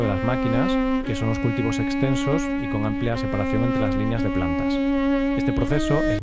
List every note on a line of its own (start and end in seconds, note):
0.00 1.03 C4
1.04 3.11 C#4
3.13 4.15 C4
4.15 5.70 C#4
5.70 6.19 D#4